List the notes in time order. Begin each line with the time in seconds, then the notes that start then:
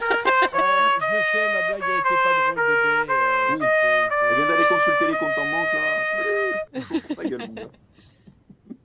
0.00 A#4
0.24 C5
0.52 C#5
1.00 D#5
1.80 C#5
2.04 C5
2.56 A#4
3.08 C5
3.59 D#5
4.09 D5
5.12 D#5